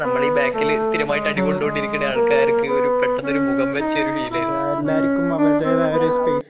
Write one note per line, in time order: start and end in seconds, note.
0.02 0.52 B3
0.52 1.06 A3
1.08 1.35 G#3
1.35 1.60 F#3
1.60 2.13 G#3
2.13 2.66 A#3
2.66 3.20 B3
3.21 3.75 C#4
3.79 4.30 D#4
4.30 4.83 E4
4.83 5.35 C#4
5.35 5.62 D4
5.63 5.90 C4
5.90 6.41 B3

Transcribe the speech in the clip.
നമ്മൾ ഈ ബാക്കിൽ സ്ഥിരമായിട്ട് അടി കൊണ്ടുകൊണ്ടിരിക്കുന്ന ആൾക്കാർക്ക് ഒരു പെട്ടെന്ന് ഒരു മുഖം വെച്ച ഒരു ഫീൽ ആയിരുന്നു എല്ലാവർക്കും അവരുടേതായ ഒരു സ്പേസ്